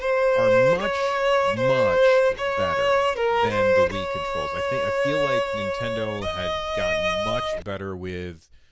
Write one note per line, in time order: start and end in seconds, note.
0.00 0.78 C5
0.80 1.56 C#5
1.56 2.34 C5
2.37 3.15 C#5
3.16 3.50 A#4
3.50 3.89 C5
3.90 6.21 C#5
6.21 7.57 D#5